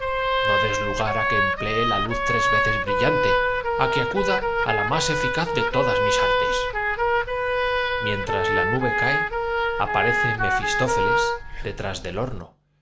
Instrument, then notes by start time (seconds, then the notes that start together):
oboe
0.00 C5
1.06 C#5
1.57 D#5
2.09 C#5
2.86 B4
3.64 A#4
4.15 B4
4.41 A#4
4.66 G#4
4.91 B4
5.45 A#4
5.72 B4
6.73 G#4
6.97 A#4
7.27 B4
8.27 A4
8.80 G#4
9.31 A#4
9.86 G#4
10.38 F#4
10.61 G#4
10.86 A#4